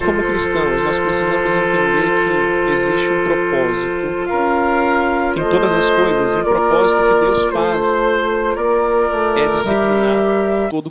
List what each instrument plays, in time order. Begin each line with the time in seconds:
0.00 bassoon F3, clarinet F4, oboe A4, flute C5
4.25 oboe A#4, flute F5
4.31 bassoon C#4
5.36 bassoon A3, oboe C5, flute D#5
6.44 bassoon A#3, oboe A#4, flute D5
7.50 bassoon A3, flute C5, oboe C5
8.54 bassoon A#3, oboe A#4, flute D5
9.11 bassoon A3
9.63 bassoon G3, clarinet G4, flute E5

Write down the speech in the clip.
como cristãos, nós precisamos entender que existe um propósito em todas as coisas, e um propósito que Deus faz é disciplinar todo